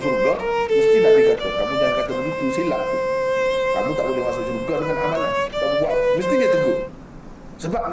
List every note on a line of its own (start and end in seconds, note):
0.00 0.34 C5
0.39 0.68 A#4
0.68 1.37 A4
1.39 2.08 D5
2.09 4.81 C5
4.81 5.15 B4
5.15 5.49 C#5
5.52 5.87 D5
5.90 6.20 B4
6.20 6.89 C5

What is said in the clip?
surga mesti Nabi kata kamu jangan kata begitu silap tu. Kamu tak boleh masuk surga dengan amalan. Kamu buat mesti dia tegur. Sebab